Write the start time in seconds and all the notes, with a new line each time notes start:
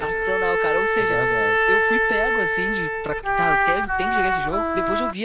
0.00 A4
3.23 G4
3.87 F#4
4.50 E4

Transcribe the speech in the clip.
né? sensacional, cara. Ou É seja, verdade. eu fui pego assim de pra, cara, tem, tem que jogar esse jogo. Depois eu vi